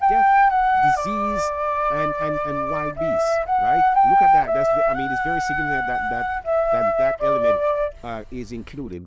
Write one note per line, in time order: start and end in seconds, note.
0.00 0.50 G5
0.50 0.96 F#5
0.96 2.94 D5
2.96 3.45 E5
3.46 3.94 F#5
3.94 4.44 G5
4.46 4.94 E5
4.94 6.43 F#5
6.43 7.18 E5
7.19 7.93 D5